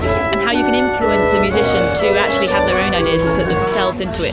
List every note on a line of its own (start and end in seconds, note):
0.00 0.49 C#4
0.00 0.52 E4
0.00 0.25 A4
0.00 0.50 E5
0.27 0.51 G4
0.49 0.98 D4
0.49 1.49 D4
0.49 0.98 F#4
0.49 1.00 F#5
0.98 1.50 G#3
0.98 1.48 B4
0.98 1.49 E5
1.48 1.99 A#3
1.48 1.99 C#4
1.48 1.71 C#5
1.48 1.99 F#5
1.71 2.21 D5
1.99 2.20 G#3
1.99 2.24 B3
1.99 2.47 E5
2.20 2.45 A#3
2.20 2.49 C#4
2.20 2.72 C#5
2.46 2.95 B3
2.46 2.70 D4
2.46 2.96 D5
2.70 2.93 F#4
2.70 3.43 B4
2.93 3.44 E3
2.93 3.18 G4
2.93 3.93 C#5
3.23 3.46 C#4
3.43 3.93 F#3
3.43 3.70 F#4
3.43 3.92 A#4
3.70 3.93 E4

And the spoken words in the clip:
and how you can influence a musician to actually have their own ideas and put themselves into it.